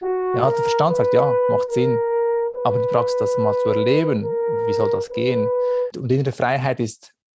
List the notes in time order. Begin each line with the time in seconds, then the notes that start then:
0.01 F#4
0.43 A#4
0.86 B4
1.68 A#4
2.54 B4
4.21 A#4
5.09 B4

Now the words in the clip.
Ja, der Verstand sagt, ja, macht Sinn. Aber die Praxis, das mal zu erleben, wie soll das gehen? Und innere Freiheit ist